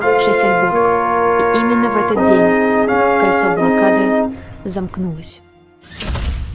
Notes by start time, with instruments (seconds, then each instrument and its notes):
0.00 tuba A3, trombone F4, horn C5, trumpet F5
0.70 tuba A#3, horn A#4, trumpet C#5
2.15 tuba C4, trombone D#4, horn G#4, trumpet D#5
2.87 trombone C#4, tuba C#4, trumpet F5
3.56 tuba C4, trombone D#4, trumpet D#5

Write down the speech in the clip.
Шессельбург. И именно в этот день кольцо блокады замкнулось.